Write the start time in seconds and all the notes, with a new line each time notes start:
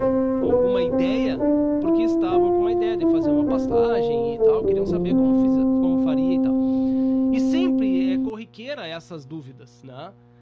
0.00 C4
0.48 B3
0.90 C4
1.39 D4
1.83 E4
2.31 F4
3.00 E4
3.22 D4
3.46 C4
3.70 A#3
4.38 A3
4.63 G3
4.87 F3
5.09 C4